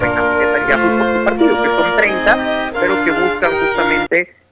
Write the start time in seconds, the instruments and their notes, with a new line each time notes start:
0.00 double bass A#3, horn D4, oboe F4, violin A#4
0.68 double bass A3, horn F4, violin C5
1.37 double bass A#3, oboe A#4, violin D5
2.04 double bass C4, horn D#4, oboe G#4, violin D#5
2.37 oboe G4
2.71 double bass D4, oboe F4, horn A#4, violin F5
3.05 horn G#4
3.41 double bass D#4, horn G4, oboe A#4, violin G5
3.74 double bass D4, horn F4, violin F5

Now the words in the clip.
Benjamin Netanyahu y por su partido que son 30 pero que buscan justamente